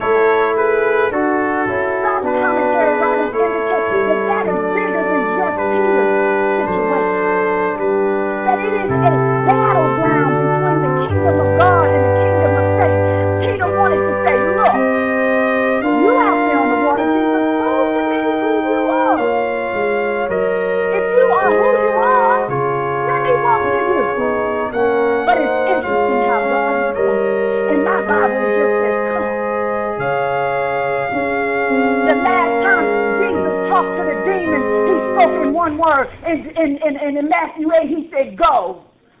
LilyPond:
<<
  \new Staff \with { instrumentName = "trumpet" } { \time 4/4 \tempo 4 = 54 cis''8 b'8 a'4 b'4 cis''4 | d''4 b'4 c''4 b'4 | a'2 g'2~ | g'16 d''4 dis''4 f''4 g''8.~ |
g''4~ g''16 f''4 dis''4.~ dis''16~ | dis''16 cis''2 fis''4 f''8.~ | f''16 dis''2~ dis''8. f''4~ | f''2 dis''2 | }
  \new Staff \with { instrumentName = "horn" } { \time 4/4 a'8 gis'8 fis'4. gis'8 a'4~ | a'4 g'4 a'4 g'4~ | g'4 fis'4 d'2~ | d'16 b'4 c''4 ais'4.~ ais'16~ |
ais'8. c''8 cis''4.~ cis''16 ais'16 c''8.~ | c''16 gis'2 ais'8 c''8 cis''8.~ | cis''4~ cis''16 c''4.~ c''16 cis''4 | gis'4 ais'2 gis'8 fis'8 | }
  \new Staff \with { instrumentName = "trombone" } { \time 4/4 e'4 fis'8 e'8 d'4 e'4 | d'1 | e'8 c'8 a16 d'8 c'16 b2~ | b16 g'2 f'4 dis'8.~ |
dis'4~ dis'16 f'4 ais'4 gis'8 fis'16~ | fis'16 f'4. dis'8 cis'8 dis'8 f'8 cis'16~ | cis'16 ais'4 gis'2~ gis'8. | cis'2. c'4 | }
  \new Staff \with { instrumentName = "tuba" } { \time 4/4 a4 d'8 cis'8 b4 a8 g8 | fis4 g4 fis4 g4 | c4 d4 g,2~ | g,16 g4 c'4 d'4 dis'8.~ |
dis'4~ dis'16 ais8 gis8 fis4 gis8.~ | gis16 cis4 cis'8 b8 ais4 gis8.~ | gis16 g4 gis4.~ gis16 cis4 | cis'8 c'8 ais8 gis8 fis4 gis4 | }
>>